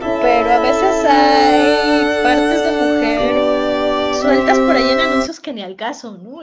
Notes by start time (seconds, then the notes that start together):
0.00 C#4 E4 A4 E5
1.06 D4 F#5
3.16 B3 G4 D5
4.21 C4 E5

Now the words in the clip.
pero a veces hay partes de mujer sueltas por ahí en anuncios que ni al caso, ¿no?